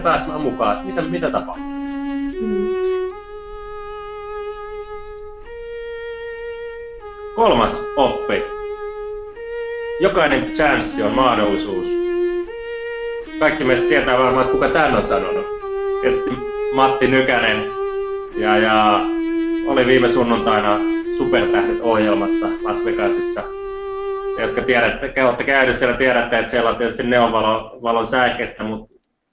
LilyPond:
\new Staff \with { instrumentName = "viola" } { \time 4/4 \tempo 4 = 77 c'2 cis'4 fis'4 | gis'2. ais'4~ | ais'4 gis'2. | ais'4 dis'4 cis'8 dis'8 f'4 |
ais'4 dis'8 f'8 g'4 gis'4 | g'4 gis'4 g'4. f'8 | e'4. f'8 g'8 e'8 f'4 | e'4 f'4 g'2 | }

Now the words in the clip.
pääsemään mukaan, että mitä, mitä tapahtuu. Mm-hmm. Kolmas oppi. Jokainen chanssi on mahdollisuus. Kaikki meistä tietää varmaan, että kuka tämän on sanonut. Tietysti Matti Nykänen ja, ja oli viime sunnuntaina Supertähdet-ohjelmassa Las Vegasissa. Te, jotka tiedätte, olette käyneet siellä, tiedätte, että siellä on tietysti neonvalon säikettä, mutta